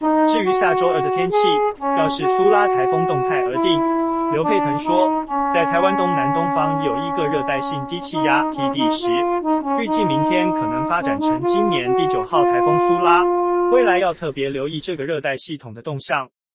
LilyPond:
\new Staff \with { instrumentName = "saxophone" } { \time 4/4 \tempo 4 = 137 dis'4 fis'2 gis'4 | cis'4 fis'2. | e'2 d'4 dis'4 | cis'1~ |
cis'2~ cis'8 dis'4 cis'8 | dis'8 f'4 dis'8 cis'8 dis'4.~ | dis'4 cis'8 dis'8 f'4 fis'4 | f'1 | }